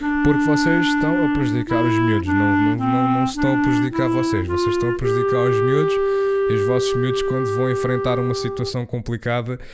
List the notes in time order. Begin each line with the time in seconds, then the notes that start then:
0.00 D4
1.67 E4
2.24 D4
2.76 C4
3.34 D4
3.90 E4
4.45 F4
5.00 G4